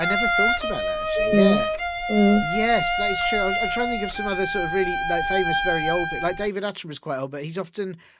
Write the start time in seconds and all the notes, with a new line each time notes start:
0.00 F5
0.60 D#5
1.78 F5
4.13 G5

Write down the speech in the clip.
I never thought about that actually. Mm. Yeah. Mm. Yes, that is true. I I'm trying to think of some other sort of really like famous, very old, bit like David Attenborough's quite old, but he's often